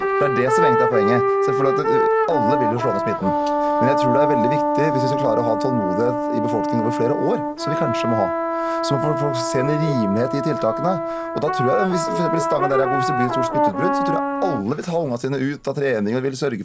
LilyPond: \new Staff \with { instrumentName = "trombone" } { \time 4/4 \tempo 4 = 131 g'4 a'4 g'2 | a'4 d'4 e'4 d'4~ | d'1~ | d'1~ |
d'8 e'2.~ e'8~ | e'1~ | e'4 fis'4 e'4. fis'16 g'16 | fis'4 e'8 d'8 cis'2 | }